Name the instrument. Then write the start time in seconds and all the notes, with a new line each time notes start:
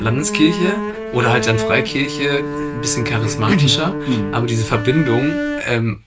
cello
0.00 G#3
0.94 A3
1.87 D3
4.73 D4